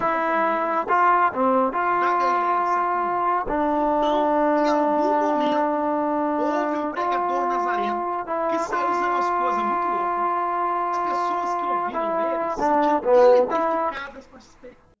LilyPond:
\new Staff \with { instrumentName = "trombone" } { \time 4/4 \tempo 4 = 138 e'2 f'4 c'4 | f'1 | d'1~ | d'1 |
f'2. e'4 | f'1~ | f'2.~ f'8 e'8~ | e'4 d'4 b4 e'4 | }